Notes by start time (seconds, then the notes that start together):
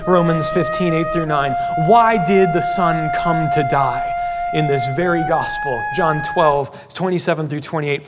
0.00 D#5
1.26 F5
4.99 F#5
5.28 G#5